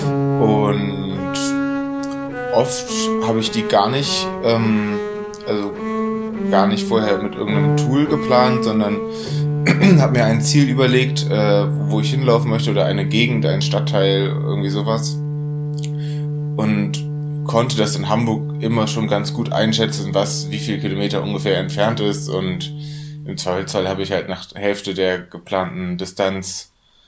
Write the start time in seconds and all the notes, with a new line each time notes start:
0.00 C#3
1.15 C#4
2.31 B3
2.87 A3
3.46 G#3
4.04 F#3
4.62 G#3
5.77 A3
6.35 G3
6.92 F#3
7.49 D3
8.08 A3
9.26 D3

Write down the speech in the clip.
Und oft habe ich die gar nicht, ähm, also gar nicht vorher mit irgendeinem Tool geplant, sondern habe mir ein Ziel überlegt, äh, wo ich hinlaufen möchte oder eine Gegend, ein Stadtteil, irgendwie sowas. Und konnte das in Hamburg immer schon ganz gut einschätzen, was wie viel Kilometer ungefähr entfernt ist und im Zweifelsfall habe ich halt nach Hälfte der geplanten Distanz